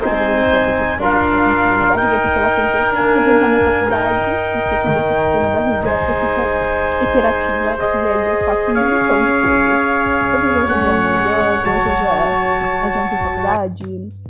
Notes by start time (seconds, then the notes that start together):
0.00 C4 D#4 C5 G#5
0.98 D4 F4 A#4 F5
1.96 D#4 G5
2.90 A#3 D4 G#5
3.88 D#4 G5
4.86 D#3
5.84 G#3 C5 G#5
7.78 G#4 D#5
8.74 C#4 C#5 F5
10.68 A3 C#4 F#5
11.17 G#3
11.63 F#3 F#4 A5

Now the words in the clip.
Quero agradecer a pessoa que faz eu ficar com frio na barriga, porque ela fez eu adiantar minha faculdade. Porque quando eu tô com frio na barriga, eu fico hiperativa e aí eu faço um montão de coisas. Hoje eu já joguei Among Us, hoje eu já adiantei faculdade,